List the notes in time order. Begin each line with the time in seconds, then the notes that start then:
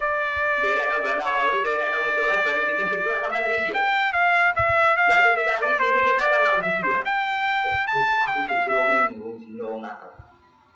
0.00 D5
1.24 C#5
1.65 D5
3.30 E5
3.73 G5
4.12 F5
4.55 E5
4.97 F5
5.36 E5
5.61 D5
5.79 C5
6.20 D5
6.62 E5
6.82 C5
7.05 G5
7.87 A5
8.27 G5
8.48 F5
8.68 E5